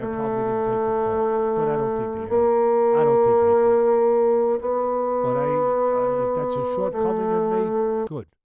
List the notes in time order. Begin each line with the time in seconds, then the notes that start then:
0.00 A3
2.29 A#3
4.60 B3
6.92 A3